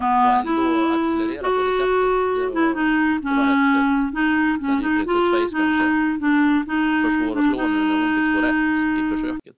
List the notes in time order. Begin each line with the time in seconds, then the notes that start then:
0.00 B3
0.44 E4
1.41 F#4
2.52 E4
2.74 D#4
3.22 C#4
4.12 D#4
4.59 C#4
4.80 D#4
5.05 F4
5.50 D#4
6.19 D4
6.65 D#4
7.32 D4
7.55 D#4